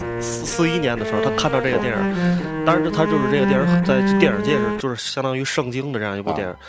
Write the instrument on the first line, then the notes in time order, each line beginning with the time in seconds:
cello
0.00 A#2
0.49 A#3
0.98 A3
1.42 A#3
1.69 G#3
1.93 G3
2.14 F3
2.42 D#3
2.89 G#3
3.35 G3
3.59 F3
3.85 G3
4.31 G#3